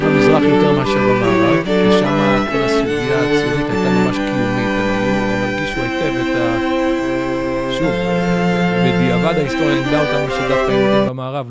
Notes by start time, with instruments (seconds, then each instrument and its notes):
0.00 cello G3, viola B3, violin D4 G4
0.40 cello F#3, viola D4, violin A4
0.83 cello G3, violin G4 B4
1.22 cello F#3, viola E4, violin C#5
1.46 cello E3
1.64 cello F#3, viola D4, violin A4 D5
2.04 cello G3, violin B4 E5
2.48 cello A3, viola C#4, violin A4
2.85 cello D3, viola D4, violin F#5
3.69 cello F#3, violin A5
4.09 cello G3, violin B4 G5
5.74 cello C4, viola E4, violin C5
6.98 cello C3
7.81 cello F3, viola A4, violin F5
9.43 cello C4, viola E4, violin G5
9.84 cello B3, viola D4, violin D5
10.06 viola G4
10.28 cello C4, violin C5 F5
10.41 violin C5 D5
10.49 violin E5
10.67 cello G3, violin B4 D5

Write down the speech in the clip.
במזרח יותר מאשר במערב, כי שם כל הסוגיה הציונית הייתה ממש קיומית. הם היו, הם הרגישו היטב את שוב, בדיעבד ההיסטוריה לימדה אותנו שדווקא היהודים במערב